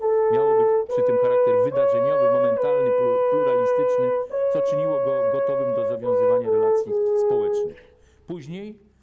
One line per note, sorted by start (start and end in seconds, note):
0.00 0.86 A4
0.88 1.71 B4
1.71 2.56 C#5
2.56 4.28 B4
4.30 6.01 C#5
6.02 6.44 B4
6.44 6.86 A4
6.86 7.72 G#4